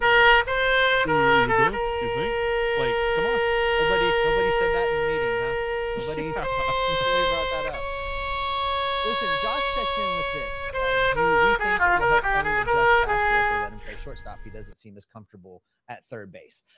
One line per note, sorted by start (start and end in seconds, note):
0.00 0.43 A#4
0.46 1.07 C5
1.07 1.47 A#4
1.47 1.69 A4
1.72 6.42 A#4
6.42 7.70 C5
7.73 10.73 C#5
10.73 11.15 C5
11.15 11.58 A#4
11.59 11.79 G#4
11.79 11.99 F4
11.99 12.21 A#4
12.22 12.43 G4
12.43 12.65 G#4
12.66 13.07 A#4
13.07 13.71 G#4